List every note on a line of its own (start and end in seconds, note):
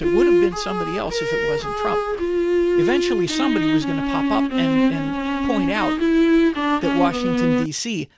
0.02 0.51 F4
0.51 1.06 G#4
1.10 1.61 A#4
1.61 2.16 G#4
2.18 3.27 F4
3.29 3.81 D#4
3.81 4.49 C#4
4.50 4.91 C4
4.91 5.73 C#4
5.74 5.99 D#4
5.99 6.53 E4
6.54 6.81 D4
6.81 7.09 C#4
7.11 7.65 B3